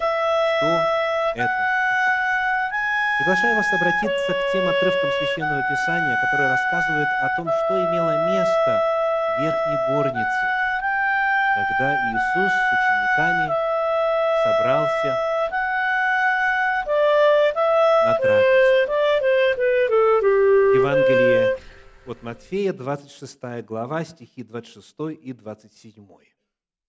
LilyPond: \new Staff \with { instrumentName = "clarinet" } { \time 4/4 \tempo 4 = 89 e''2 fis''2 | gis''2 cis''2 | fis''2. e''4~ | e''2. fis''4 |
g''2 fis''2 | e''2. fis''4~ | fis''4 d''4 e''4 c''4 | d''8 c''8 b'8 a'8 g'4 c''4 | }